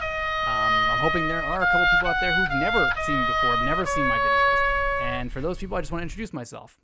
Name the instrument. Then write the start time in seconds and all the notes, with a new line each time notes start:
oboe
0.00 D#5
1.60 F5
2.04 F#5
2.49 F5
2.95 D#5
3.84 C#5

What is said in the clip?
Um, I'm hoping there are a couple people out there who've never seen me before, have never seen my videos. And for those people, I just want to introduce myself.